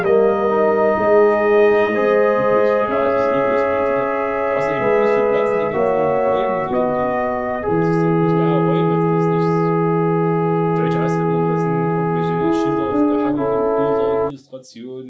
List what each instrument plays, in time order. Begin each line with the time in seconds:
0.00 tuba G3, trombone A#3, horn A#4, trumpet D#5
0.49 trombone D#4
0.97 tuba G#3, horn G#4
1.94 trombone G#4, horn C5
2.88 tuba C#4, horn C#5, trumpet E5
4.79 tuba G#3, horn B4
5.73 tuba A#3, trombone F#4, horn C#5
6.70 tuba B3, horn B4, trumpet D#5
7.62 tuba E3, trombone G#4, trumpet E5
12.40 tuba E4
12.91 tuba D4
13.36 tuba C#4, trombone E4, horn A4